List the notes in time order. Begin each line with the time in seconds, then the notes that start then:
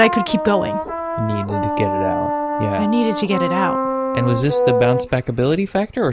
0.00 F4
0.26 D#4
0.88 E4
1.50 D4
3.28 C4
4.46 B3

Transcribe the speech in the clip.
I could keep going. You needed to get it out. Yeah. I needed to get it out. and was this the bounce back ability factor or